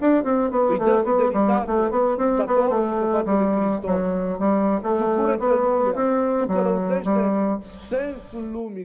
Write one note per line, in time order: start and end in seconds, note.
0.00 0.23 D4
0.23 0.50 C4
0.50 0.78 B3
0.78 1.04 A3
1.04 1.32 B3
1.33 1.60 G3
1.66 1.90 A3
1.90 2.17 B3
2.17 2.45 C4
2.46 2.69 B3
2.69 3.25 A3
3.25 3.80 G3
3.86 4.39 F#3
4.39 4.80 G3
4.83 5.38 A3
5.39 5.94 B3
5.95 6.47 C4
6.47 7.03 F#3
7.04 7.59 G3